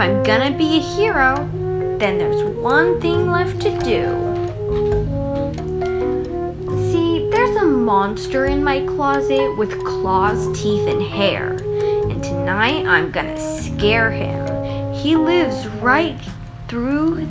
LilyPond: \new Staff \with { instrumentName = "horn" } { \time 4/4 \tempo 4 = 119 c'4 f'2 fis'4 | gis'4 ais'4 gis'8 fis'8 f'4~ | f'4 gis'4 cis'4 fis'4~ | fis'8 f'8 fis'4 gis'2 |
fis'2 gis'4 fis'4~ | fis'4 gis'4 e'8 fis'8 gis'4 | cis'4 fis'4 dis'4 cis'4~ | cis'2 c'4 gis4 | }